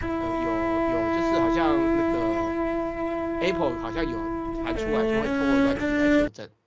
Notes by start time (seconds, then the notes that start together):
0.01 E4
4.75 A3
5.24 C#4
5.79 D4